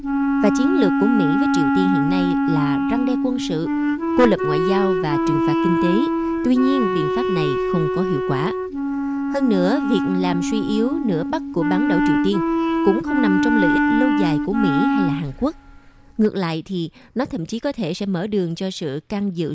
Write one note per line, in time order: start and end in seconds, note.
0.00 3.61 C#4
3.62 3.97 D4
3.97 4.33 E4
4.35 5.06 F#4
5.06 6.50 E4
6.53 8.69 F#4
8.69 11.58 C#4
11.58 12.30 D4
12.30 13.02 E4
13.03 14.47 D4
14.48 15.21 C#4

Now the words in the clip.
Và chiến lược của Mỹ với Triều Tiên hiện nay là răng đe quân sự, cô lập ngoại giao và trừng phạt kinh tế. Tuy nhiên, biện pháp này không có hiệu quả. Hơn nữa, việc làm suy yếu nửa bắc của bán đảo Triều Tiên cũng không nằm trong lợi ích lâu dài của Mỹ hay là Hàn Quốc. Ngược lại thì nó thậm chí có thể sẽ mở đường cho sự can dự